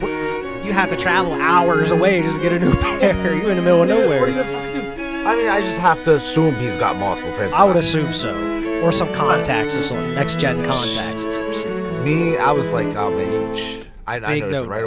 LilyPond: <<
  \new Staff \with { instrumentName = "violin" } { \time 4/4 \tempo 4 = 139 ais'4 cis''2 gis'4~ | gis'4 ais'8 c''8 cis''4 dis''4~ | dis''4 f''2~ f''8 gis''8~ | gis''8 a''4 fis''2~ fis''8~ |
fis''2 gis''8 fis''8 e''4 | cis''4 d''4 fis''4 e''4~ | e''8 d''8 cis''2. | b'2 a'2 | }
  \new Staff \with { instrumentName = "violin" } { \time 4/4 fis'4. f'8 fis'4 f'4 | gis'4 fis'4 f'4 ais'4 | gis'2.~ gis'8 cis''8~ | cis''4. b'2~ b'8~ |
b'1 | a'1 | gis'4 e'2 fis'4~ | fis'4 e'8 d'8 c'2 | }
  \new Staff \with { instrumentName = "viola" } { \time 4/4 dis'4 cis'2.~ | cis'1 | c'4 cis'2~ cis'8 e'8~ | e'4. dis'2~ dis'8~ |
dis'2 e'8 dis'8 e'4~ | e'4 a4 d'8 cis'8 b8 a8 | b4 a2.~ | a4 gis4 a2 | }
  \new Staff \with { instrumentName = "cello" } { \time 4/4 dis4 ais,8 gis,8 ais,8 b,8 cis4 | f4 fis8 gis8 ais8 gis8 fis4 | gis4 cis2~ cis8 cis'8~ | cis'8 a4 b2~ b8~ |
b2 e4 gis4 | a8 g8 fis8 e8 d4 e4~ | e4 a,4 a8 gis8 fis8 e8 | d8 b,8 e4 a,2 | }
>>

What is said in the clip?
you have to travel hours away just to get a new pair. You're in the middle of what, are you, nowhere. what are you gonna fucking do? I mean, I just have to assume he's got multiple pairs. Of I would assume so, or some contacts or something, next gen contacts or some shit. Me, I was like, oh man, you, sh- I, I noticed it right no-no.